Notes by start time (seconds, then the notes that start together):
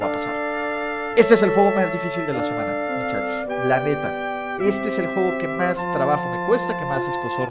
0.00 D4 A4 D5 F5
1.15 A3 C#5 E5
2.31 D4 D5 F5
2.88 C4
3.45 B3 G4 G5
4.59 C4 C5 E5
5.75 F3 F4 A5
6.94 F4